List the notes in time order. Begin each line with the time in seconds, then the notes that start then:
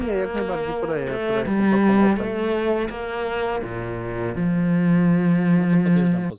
0.00 A#3
1.09 A3
1.46 G3
2.16 A3
2.89 A#3
3.63 A#2
4.35 F3